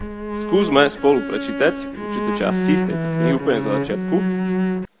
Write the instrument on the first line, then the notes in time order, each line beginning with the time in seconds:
cello
0.00 G#3
0.97 C#4
1.96 G#3
2.41 F#3
2.89 E3
3.39 C#3
3.87 F#3